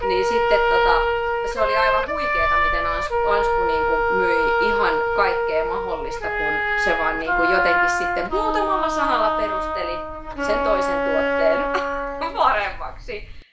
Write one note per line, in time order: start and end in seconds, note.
0.00 1.55 A#4
1.55 2.06 C5
2.06 3.10 D5
3.10 6.20 A#4
6.20 7.24 G#4
7.26 8.29 F4
8.29 10.35 D#4
10.35 12.42 C#4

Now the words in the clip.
niin sitten tota, se oli aivan huikeeta, miten Ansku, Ansku niin kuin myi ihan kaikkea mahdollista, kun se vaan niin kuin jotenkin sitten muutamalla sanalla perusteli sen toisen tuotteen paremmaksi.